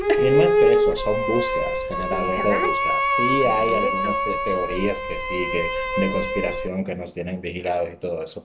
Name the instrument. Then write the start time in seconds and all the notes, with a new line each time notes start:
viola
0.00 G#4
0.96 C5
1.91 C#5
4.76 C5